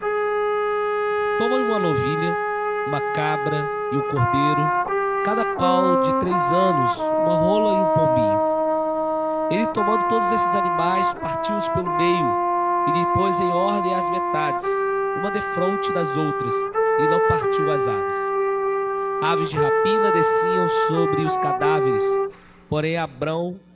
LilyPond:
\new Staff \with { instrumentName = "trombone" } { \time 4/4 \tempo 4 = 86 gis'1~ | gis'2 f'4 g'4 | c'4 f'4 dis'2~ | dis'2 f'2 |
e'4 f'2.~ | f'4 g'2. | a'4 g'2. | a'2 g'8 fis'8 g'4 | }